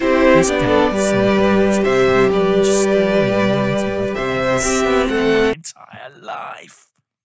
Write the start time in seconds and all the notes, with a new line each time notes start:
0.00 C4 E4 G4 C5
0.46 B3 D4 D5
0.67 A4
0.91 G3 G4 B4
1.83 C3 C5 E5
2.30 G3 B4 D5
4.14 C3 C5 E5
4.62 C4 G4
4.84 B3
5.08 A3 A4 F#5